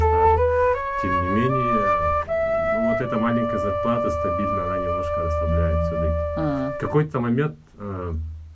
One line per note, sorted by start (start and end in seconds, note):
0.00 0.36 A4
0.36 0.74 B4
0.74 1.49 C#5
1.49 2.24 D5
2.27 3.02 E5
3.02 6.94 D5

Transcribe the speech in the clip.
стажа. Тем не менее, ну, вот эта маленькая зарплата стабильно, она немножко расслабляет все-таки. М. В какой-то момент э,